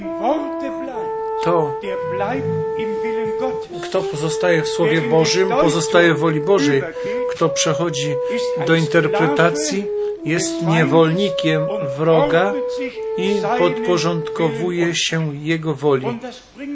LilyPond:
\new Staff \with { instrumentName = "horn" } { \time 4/4 \tempo 4 = 130 e'2 a'2 | b'4 a'2. | f'8 g'8 a'2.~ | a'2. b'4 |
cis''4 b'2 a'4~ | a'4 gis'4 e'2 | cis''2 b'2 | a'1 | }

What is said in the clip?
To, kto pozostaje w Słowie Bożym, pozostaje w woli Bożej. Kto przechodzi do interpretacji, jest niewolnikiem wroga i podporządkowuje się jego woli.